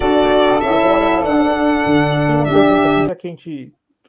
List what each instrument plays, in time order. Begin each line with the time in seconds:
0.00 tuba D4, horn F#4, saxophone A4, violin D5
0.60 tuba C#4, horn E4, violin E5
1.23 tuba D4, horn D4, violin F#5
1.85 tuba D3
2.44 tuba D4, saxophone G4, violin E5